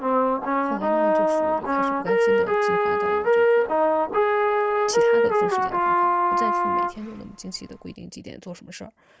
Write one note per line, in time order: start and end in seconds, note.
0.00 0.41 C4
0.44 0.80 C#4
0.80 1.62 D#4
1.65 2.05 C#4
2.05 2.46 A#4
2.46 3.24 G#4
3.24 3.65 A#4
3.68 4.09 D#4
4.13 4.93 G#4
4.93 5.30 A#4
5.30 5.50 G#4
5.51 5.71 F#4
5.71 6.94 F4